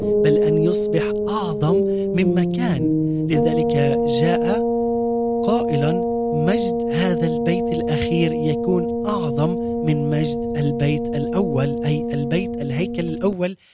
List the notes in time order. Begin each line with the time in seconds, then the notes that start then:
0.00 G#3
1.65 G3
2.21 F3
2.75 D#3
3.33 A#3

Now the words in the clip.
بل أن يصبح أعظم مما كان لذلك جاء قائلا مجد هذا البيت الأخير يكون أعظم من مجد البيت الأول أي البيت الهيكل الأول